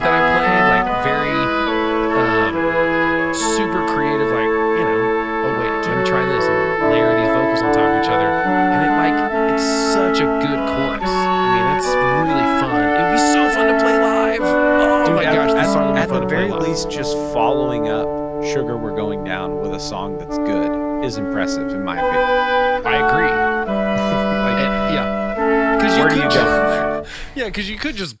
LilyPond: <<
  \new Staff \with { instrumentName = "flute" } { \time 4/4 \tempo 4 = 71 e''4 dis''4 cis''4 b'8. cis''16~ | cis''1 | e''4 fis''2 e''4~ | e''4 a''4 gis''4 fis''4 |
e''4 d''4 e''4 fis''4~ | fis''1~ | fis''2 g''4 fis''4 | e''2. d''4 | }
  \new Staff \with { instrumentName = "oboe" } { \time 4/4 gis'8 a'8 b'4. a'8 gis'4 | a'1~ | a'1~ | a'8 b'8 cis''4 d''8 e''8 a'4~ |
a'4 fis'4 a'2~ | a'1~ | a'2 b'4 fis'4 | b'2 a'8 g'8 fis'4 | }
  \new Staff \with { instrumentName = "clarinet" } { \time 4/4 b4. e'2~ e'8~ | e'2. fis'4 | e'2 d'4 cis'4~ | cis'4 fis'4. e'8 d'4 |
cis'4 d'4 cis'4 d'4~ | d'1~ | d'1~ | d'2 cis'4 a4 | }
  \new Staff \with { instrumentName = "bassoon" } { \time 4/4 e8 fis8 gis4 a4 e4 | a2~ a8 gis8 fis8 e8 | d8 cis8 d8 e8 fis8 gis8 a4~ | a8 gis8 fis4 b8 cis'8 d'4 |
a4 b4 a8 g8 fis8 e8 | d1 | d'4 cis'4 b4 a4 | g2 a4 d4 | }
>>